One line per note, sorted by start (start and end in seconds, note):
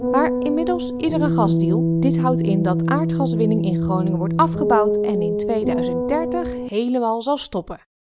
0.00 1.07 B3
1.09 4.53 E3
4.53 5.61 G#3
5.63 6.69 B3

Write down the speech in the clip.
Maar inmiddels is er een gasdeal. Dit houdt in dat aardgaswinning in Groningen wordt afgebouwd en in 2030 helemaal zal stoppen.